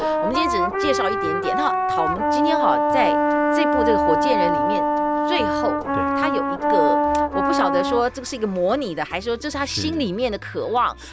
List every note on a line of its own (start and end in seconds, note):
0.00 0.33 D#4
0.33 0.70 F4
0.73 1.43 G4
1.43 2.17 F#4
2.18 5.84 D4
5.85 6.59 C#4
6.59 7.30 D4
7.30 8.04 C#4